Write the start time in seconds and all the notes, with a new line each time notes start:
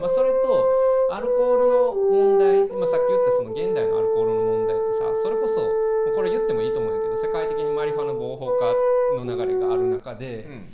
0.00 C5
1.18 B4
1.91 G4
2.69 B4
3.47 A4
8.44 B4
9.24 F#4